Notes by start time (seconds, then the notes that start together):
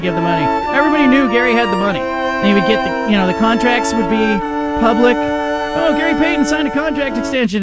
0.00 C#4 E4 A4 A5
0.65 D4 F4 D5
1.25 A#3 A#5
1.89 C4 E4 C5 G5
2.85 A#4
3.13 C#4 A4 A5
4.09 G5
4.39 D4 F#5
7.05 C#4 E4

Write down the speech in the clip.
to give the money? Everybody knew Gary had the money, and he would get the you know the contracts would be public. Oh, Gary Payton signed a contract extension,